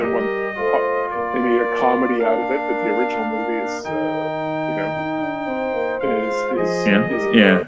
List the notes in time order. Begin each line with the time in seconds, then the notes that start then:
0.00 G3 G4 A#4 D#5
0.55 A3 F4 C5
1.10 A#3 A#4 D5
2.19 D4 F5
3.83 D#3 D#4 G5
4.96 D#4
5.21 D4
5.45 C4 C5
5.73 A#3
6.00 G#3 F4 F5
6.56 F3 G#4 D#5
7.09 G3 G4 A#4
7.39 A3 C5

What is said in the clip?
the one they made a comedy out of it, but the original movie is, uh, you know, is is Yeah, is yeah.